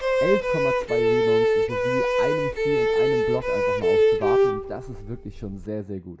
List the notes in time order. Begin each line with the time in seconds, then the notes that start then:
0.00 C5
0.42 B4
0.88 A4
1.68 B4
2.56 A4
3.41 B4
3.81 A4
4.21 G4